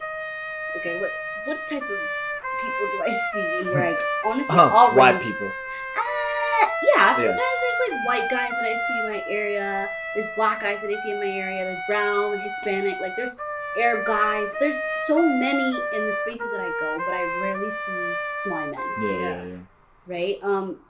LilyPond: \new Staff \with { instrumentName = "trumpet" } { \time 4/4 \tempo 4 = 99 dis''2. d''4 | c''4 f''8 dis''8 d''4 c''4~ | c''2 d''4 e''4 | f''4 g''4 f''4 e''4~ |
e''2 fis''2~ | fis''2 d''2 | dis''4 f''4 d''4 ais'4 | c''4 d''2 c''4 | }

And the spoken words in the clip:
Okay, what what type of people do I see and where I go? Honestly, Uh, all white range- people. uh, yeah, Yeah. sometimes there's like white guys that I see in my area. There's black guys that I see in my area. There's brown, Hispanic. Like there's Arab guys. There's so many in the spaces that I go, but I rarely see Somali men. Yeah, yeah, Yeah. yeah. Right? Um.